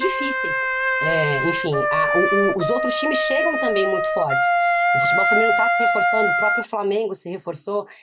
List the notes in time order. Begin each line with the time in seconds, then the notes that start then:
0.00 C5
1.72 D5
2.59 D#5
4.28 F5